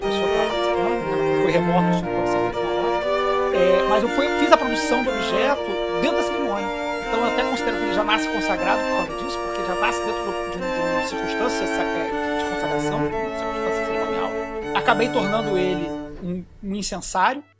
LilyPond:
<<
  \new Staff \with { instrumentName = "violin" } { \time 4/4 \tempo 4 = 119 dis''4 d''8 c''2~ c''8 | ais'4 d''2 dis''4 | f''4 g''4 f''8 dis''8 d''4~ | d''4 f''2. |
g''4 a''4 ais''2~ | ais''4 a''4 g''2 | fis''2 e''2~ | e''4 fis''2. | }
  \new Staff \with { instrumentName = "flute" } { \time 4/4 ais'2. a'4 | f'4 ais'4 d''4 c''4 | ais'2 c''4 ais'4~ | ais'1~ |
ais'4 c''4 d''2~ | d''4 c''4 a'2~ | a'1~ | a'1 | }
  \new Staff \with { instrumentName = "horn" } { \time 4/4 g'4 f'4 g'4 f'8 dis'8 | d'4 f'4 g'2 | f'4 dis'8 d'8 c'4 f'4~ | f'4 d'4 dis'4 f'4 |
dis'2 f'2~ | f'4 dis'4 e'2 | d'2 cis'2~ | cis'4 d'2. | }
  \new Staff \with { instrumentName = "cello" } { \time 4/4 g8 a8 ais4 dis4 f4 | ais,4 ais4 b4 c'4 | d'4 dis'4 a4 ais4~ | ais2 c'4 d'4 |
dis'4 c'4 ais2~ | ais4 c'4 cis'2 | d'4 d4 a2~ | a4 d2. | }
>>